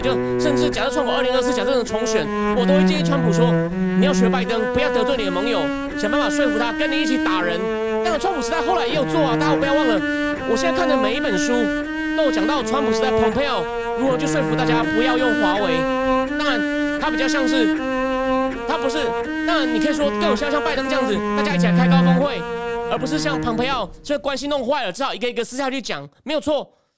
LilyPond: \new Staff \with { instrumentName = "cello" } { \time 4/4 \tempo 4 = 81 b,4 b4. a8 gis8 fis8 | e4 fis4 b4 cis'4 | d'4 dis'4 a4 ais4 | dis4 dis'8 d'8 c'4 d'4 |
dis'4 a4 ais4 dis4 | dis'8 d'8 c'4 d'4 dis'4 | c'4 ais4 dis'4 gis8 ais8 | c'8 gis8 f4 ais4 dis4 | }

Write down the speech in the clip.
就甚至假设川普二零二四假设能重选，我都会建议川普说，你要学拜登，不要得罪你的盟友，想办法说服他跟你一起打人。但川普时代后来也有做啊，大家不要忘了，我现在看的每一本书 都有讲到川普时代 Pompeo 如何去说服大家不要用华为。当然，他比较像是，他不是。当然，你可以说更有效，像拜登这样子，大家一起来开高峰会，而不是像蓬佩奥这关系弄坏了，只好一个一个私下去讲，没有错。